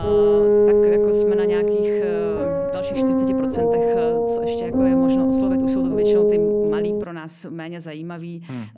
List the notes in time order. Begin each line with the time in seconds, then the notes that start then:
0.01 G#3
2.36 C#4
2.94 C4
3.53 A#3
4.73 C4
5.90 G#3